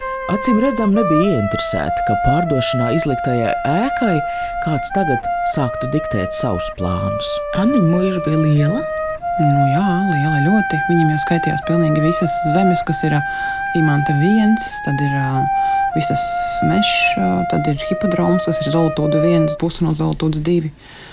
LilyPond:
\new Staff \with { instrumentName = "flute" } { \time 4/4 \tempo 4 = 98 c''4. d''8 e''4 f''4 | e''4 f''2. | g''8 f''8 dis''2 d''4~ | d''2 dis''4 f''4 |
g''2. dis''4 | f''4 g''2. | gis''4 g''4 f''2~ | f''4 dis''2 d''4 | }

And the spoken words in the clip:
Acīm redzam, nebija ieinteresēta, ka pārdošanā izliktajai ēkai kāds tagad sāktu diktēt savus plānus. Anniņa mūža bija liela. Nu, jā, liela ļoti. Viņam jau skaitījās pilnīgi visas zemes, kas ir imanta viens, tad ir viss tas mežs, tad ir hipodroms, kas ir zolotūda viens, pusi no zolotūdas divi.